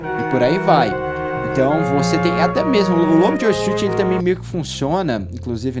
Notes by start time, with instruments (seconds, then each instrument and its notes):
0.00 cello D#3, saxophone F#4 A#4, trumpet F#5
0.45 cello E3
0.87 cello D#3, saxophone C5
1.67 cello F3, saxophone G#4 C#5, trumpet F5
2.53 cello F#3, saxophone A#4, trumpet D#5
3.38 cello G#3, saxophone G#4 C5
3.82 saxophone F#4 A#4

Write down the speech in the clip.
e por aí vai. Então você tem até mesmo o Lobo de Wall ele também meio que funciona, inclusive